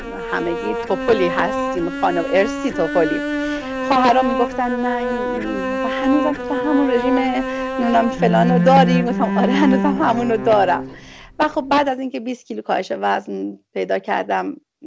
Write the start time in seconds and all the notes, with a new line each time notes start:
0.00 A#3
0.88 C4
1.78 C#4
2.73 D4
3.60 C4
4.50 B3
5.43 C4
6.36 B3
7.26 C4
8.18 F3
9.07 G3
9.96 C3